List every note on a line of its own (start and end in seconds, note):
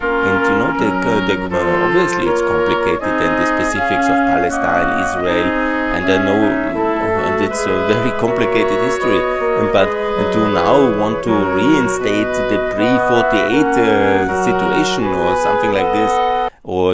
0.00 0.75 A#3
0.00 1.49 C#4
0.00 0.74 F4
0.00 1.48 A#4
0.75 1.50 F#3
0.75 1.49 A#4
1.49 2.23 F3
1.49 2.99 F4
1.49 2.24 A4
1.49 2.25 C5
2.23 2.98 A#3
2.23 3.00 A#4
2.23 2.99 C#5
2.99 3.73 C4
2.99 3.72 D#4
2.99 4.48 G#4
2.99 3.74 D#5
3.72 4.47 C#4
3.72 5.23 C#4
3.72 4.50 F5
4.48 5.23 A#3
4.48 5.23 F#4
4.48 6.00 D#5
5.24 5.99 C4
5.24 6.00 D#4
5.24 6.74 G#4
5.99 6.73 C#4
5.99 6.38 C#4
5.99 8.99 E5
6.38 6.71 D#4
6.71 7.48 A3
6.71 7.09 E4
6.71 7.49 A4
7.13 7.50 F#4
7.48 8.23 G#3
7.48 8.25 G#4
7.48 8.24 B4
8.24 8.99 A#3
8.24 9.74 F#4
8.24 9.74 C#5
8.99 9.36 B3
8.99 10.49 D#5
9.39 9.76 A#3
9.74 10.14 G#3
9.74 11.22 G#4
9.74 11.24 B4
10.14 10.51 F#3
10.50 11.25 E3
10.50 12.00 C#5
11.22 11.96 F#3
11.22 12.72 F#4
11.22 11.99 A#4
11.96 12.71 B2
11.96 12.74 B4
11.96 13.13 D#5
12.75 13.50 B3
12.75 13.88 F#4
13.13 13.48 E5
13.48 14.25 A#3
13.48 14.25 C#4
13.48 14.98 F#5
13.89 14.27 G#4
14.25 15.02 F#3
14.25 15.38 F#4
14.25 15.02 A#4
14.99 16.49 B3
14.99 15.75 B4
14.99 15.74 G#5
15.39 15.77 G#4
15.74 16.49 A4
15.74 16.49 D#5
15.74 16.49 F#5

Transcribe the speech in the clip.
And you know, the, the, obviously it's complicated and the specifics of Palestine, Israel, and I know, mm, and it's a very complicated history. But to now want to reinstate the pre-48 uh, situation or something like this, or